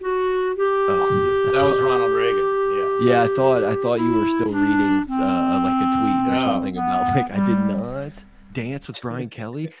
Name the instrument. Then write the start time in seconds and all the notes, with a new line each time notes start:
clarinet
0.00 F#4
0.56 G4
3.94 E4
4.49 D4
5.06 C4
6.73 B3
7.29 G3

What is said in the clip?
Oh, That was Ronald Reagan. Yeah. Yeah, I thought I thought you were still reading uh, uh, like a tweet or something about like I did not dance with Brian Kelly.